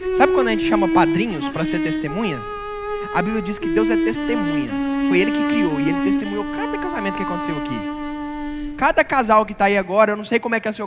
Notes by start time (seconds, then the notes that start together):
0.00 F#4
0.48 E4
1.30 D#4
1.39 C#4
1.53 D#4
2.06 G#4
3.62 E4
4.14 D4
4.68 C#4
5.19 D4
5.69 C#4
6.23 D4